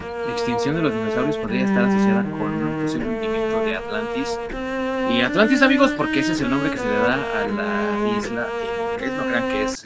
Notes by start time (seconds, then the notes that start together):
0.00 A#3
0.73 A3
1.49 G3
2.23 D#3
3.03 A3
3.74 A#3
4.52 C4
5.26 D4
5.99 D#4
6.41 C#4
6.76 B3
7.12 A#3
7.49 G#3
8.25 A#3
8.99 C4